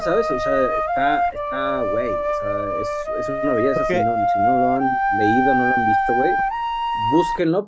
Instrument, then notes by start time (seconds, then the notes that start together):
flute
0.00 D#5
0.87 F5
1.34 D5
3.04 D#5
3.92 F5
4.78 G5
6.50 A#5